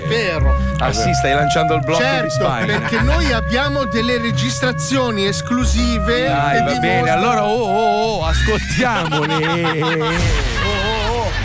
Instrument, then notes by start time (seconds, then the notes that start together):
flute
0.00 C#5
0.93 F5
1.81 D#5
2.54 C#5
5.74 D#5
6.23 F5
6.67 F#5
7.64 F5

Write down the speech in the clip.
certo. È vero. Ah, sì, stai lanciando il blocco di Certo, Spine. perché noi abbiamo delle registrazioni esclusive. Dai, va bene. dimostrano- Allora, oh, oh, oh, ascoltiamole.